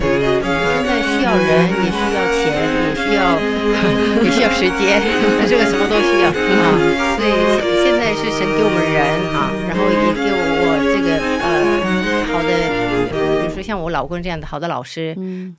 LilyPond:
<<
  \new Staff \with { instrumentName = "violin" } { \time 4/4 \tempo 4 = 142 cis''8 dis''8 f''4 fis''4 gis''4 | fis''2. f''4 | dis''2 f''4 fis''4~ | fis''4 f''8 fis''8 gis''4 fis''4 |
f''4 dis''4 d''4 dis''4~ | dis''2. c''4 | f''4. cis''8 gis''2 | fis''4 f''2 dis''4 | }
  \new Staff \with { instrumentName = "violin" } { \time 4/4 gis'4 cis''2 b'4 | ais'8 b'8 ais'4 gis'2~ | gis'2. ais'4 | gis'2 cis''4 gis'4~ |
gis'8 ais'8 c''4 ais'2~ | ais'2. gis'4~ | gis'2. cis''4~ | cis''8 c''8 ais'4. gis'8 g'4 | }
  \new Staff \with { instrumentName = "viola" } { \time 4/4 f'8 fis'8 gis'4 cis'4 fis'4 | cis'2 dis'4 cis'4 | c'2 cis'2 | dis'4 cis'8 dis'8 f'4 dis'4 |
f'8 g'8 gis'8 fis'8 f'4 g'4~ | g'2. dis'4 | cis'2~ cis'8 dis'8 f'4 | dis'2 d'4 ais4 | }
  \new Staff \with { instrumentName = "cello" } { \time 4/4 cis4 cis'8 b8 ais8 gis8 fis8 f8 | fis8 gis8 ais4 c'4 cis'4 | gis2 cis'8 c'8 ais4 | c'4 cis'4 ais4 c'4 |
cis'4 gis4 ais4 dis4~ | dis2. gis4 | cis'2~ cis'8 c'8 ais8 gis8 | fis8 gis8 ais4 ais,4 dis4 | }
>>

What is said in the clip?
对嗯。现在需要人，也需要钱， 也需要也需要时间，这个什么都需要啊。所以现现在是神给我们人哈、然后也给我这个呃好的，比如说像我老公这样的好的老师、嗯。